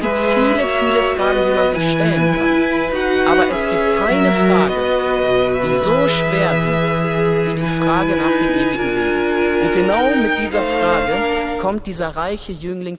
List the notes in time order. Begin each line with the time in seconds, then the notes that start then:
0.00 G#3 G#4 B4 E5
0.58 A#3 F#4 C#5
1.17 B3 B4 D#5
1.74 E3 E4 G#5
2.35 E4
2.91 D#4 F#4 F#5
3.49 C#4 G#4 E5
4.09 F#3 F#4 A#4
4.66 B3 B4 D#5
5.22 B2
5.53 E5
5.85 E3 G#4
7.01 G#4
7.60 E4 B4 G#5
8.16 D#4
8.74 D4 F4 A#4
9.89 D#4 G5
10.51 A3 C5 F5
11.07 A#3 D4 A#4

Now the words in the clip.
gibt viele, viele Fragen, die man sich stellen kann. Aber es gibt keine Frage, die so schwer wiegt, wie die Frage nach dem ewigen Leben. Und genau mit dieser Frage kommt dieser reiche Jüngling